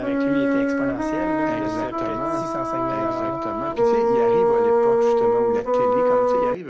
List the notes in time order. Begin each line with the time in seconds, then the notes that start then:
0.00 C#4
0.97 D#4
1.90 E4
3.75 A#3
5.64 B3